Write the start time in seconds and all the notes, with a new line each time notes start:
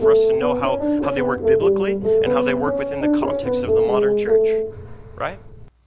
0.00 A3
0.40 B3
0.61 C#4
0.79 D4
1.01 C#4
1.17 B3
1.42 A3
1.60 G3
2.03 A3
2.24 B3
2.63 C#4
3.00 D4
3.23 C#4
3.44 B3
3.66 A3
3.86 G#3
4.26 A3